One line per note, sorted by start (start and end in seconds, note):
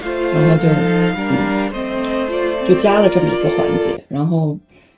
0.00 0.58 A3
0.00 0.60 F4
0.00 0.58 C5
0.00 1.70 F5
0.58 1.14 F3
0.58 1.16 D#4
0.58 1.14 A4
1.14 1.70 G3
1.14 1.73 D4
1.14 1.70 A#4
1.70 2.83 A3
1.70 2.28 C4
1.70 2.83 C5
1.70 2.29 D#5
2.28 2.56 F4
2.28 3.97 D5
2.58 2.85 C4
2.83 3.97 A#3
2.83 3.97 F4
2.83 3.40 A#4
3.41 3.97 A4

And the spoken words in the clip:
然后就，嗯，就加了这么一个环节，然后